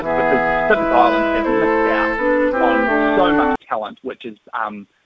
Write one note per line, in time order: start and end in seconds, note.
0.00 0.71 E3
0.00 0.74 B3
0.00 0.73 G#4
0.00 1.43 E5
0.73 1.45 G#3
0.73 2.17 E4
0.73 1.44 B4
1.43 2.16 A3
1.43 2.51 A4
1.43 2.15 C5
2.16 2.50 B3
2.16 2.53 D4
2.16 2.87 B4
2.50 2.86 C4
2.50 2.83 E4
2.50 3.23 G4
2.83 3.19 A3
2.83 3.56 D4
2.83 3.56 A4
3.23 3.40 D4
3.23 3.56 F#4
3.40 3.56 C4